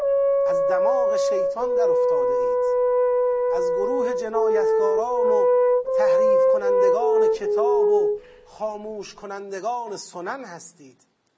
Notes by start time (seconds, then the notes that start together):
0.00 C#5
1.58 B4
4.31 A4
5.06 B4
5.85 C5
6.61 B4
6.99 A4
7.41 G#4